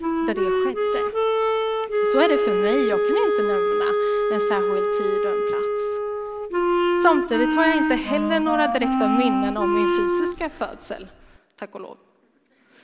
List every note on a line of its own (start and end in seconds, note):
0.00 0.33 E4
0.33 0.71 F#4
0.72 1.11 G#4
1.12 1.88 A4
1.88 6.50 G#4
6.50 7.27 F4
7.28 8.02 D#4
8.02 8.41 G#3
8.44 8.78 A#3
8.78 9.55 C4
9.57 10.34 F4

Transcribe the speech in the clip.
där det skedde. Så är det för mig, jag kan inte nämna en särskild tid och en plats. Samtidigt har jag inte heller några direkta minnen av min fysiska födsel, tack och lov.